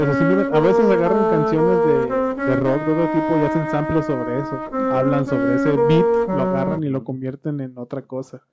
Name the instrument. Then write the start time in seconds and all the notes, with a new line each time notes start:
bassoon
0.00 C#4
0.51 A#3
1.03 A3
1.55 A#3
2.08 C4
2.36 C#4
2.64 D#4
4.71 C4
5.26 C#4
5.74 A#3
6.26 F#3